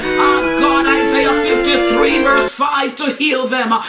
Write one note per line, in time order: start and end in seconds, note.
0.00 0.39 D#4
0.00 0.41 F#4
0.00 0.84 B4
0.00 0.41 F#5
0.39 0.80 E4
0.39 1.24 E4
0.39 0.83 G#5
0.81 1.23 C#4
0.81 1.64 A4
0.81 1.26 A5
1.24 1.45 D4
1.24 1.46 D4
1.24 2.07 F5
1.46 1.67 C4
1.46 2.07 F4
1.64 2.27 A#3
1.64 2.05 D5
2.07 2.28 E4
2.07 2.48 C5
2.07 2.28 G5
2.27 2.47 A3
2.27 2.48 F#4
2.27 2.48 A5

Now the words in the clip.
uh, God, Isaiah 53, verse 5, to heal them.